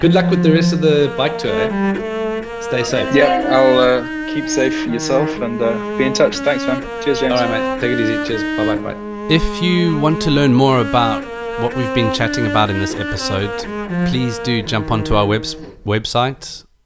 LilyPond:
\new Staff \with { instrumentName = "cello" } { \time 4/4 \tempo 4 = 123 f2 ais4 a8 g8 | a4 ais4 c'4 d'4 | dis'2 dis4 gis4~ | gis4 cis'4 ais4 c'4 |
d'4 dis'4 gis2~ | gis2 cis'4 ais4 | c'4 d'4 dis'8 d'8 c'8 ais8 | gis8 f8 ais4 dis2 | }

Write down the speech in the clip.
Good luck with the rest of the bike tour. Eh? Stay safe. Yep, I'll uh, keep safe yourself and uh, be in touch. Thanks, man. Cheers, James. All right, mate. Take it easy. Cheers. Bye, bye, bye. If you want to learn more about what we've been chatting about in this episode, please do jump onto our web- website,